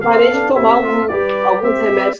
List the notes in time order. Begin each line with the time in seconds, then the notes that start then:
0.00 A3 C4 A4 F5
0.28 B3 D4
0.54 C4 E4 G4 E5
0.82 F4 A4
1.08 G3 G4 B4 D5
1.62 C4 C5 E5
1.92 B4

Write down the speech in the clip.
parei de tomar algum, alguns remédios